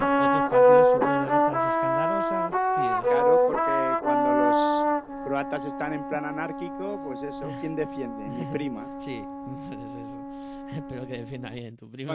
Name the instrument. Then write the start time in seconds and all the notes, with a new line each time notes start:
trombone
0.00 C#4
0.50 B3
1.02 C#4
1.27 D4
1.52 E4
2.52 F#4
3.03 B3
3.55 E4
4.03 D4
5.03 C#4